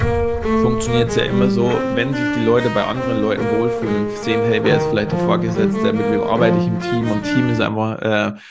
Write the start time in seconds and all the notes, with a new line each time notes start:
0.00 A#3
0.43 A3
0.86 A#3
1.07 G#3
1.27 G3
1.72 C4
2.13 D4
2.56 D#4
2.95 C4
3.40 A#3
3.84 G#3
4.22 A#3
4.68 D#3
5.10 F3
5.54 G3
5.73 A3
5.94 A#3
6.38 F3
6.80 F4
7.03 D#4
7.22 D4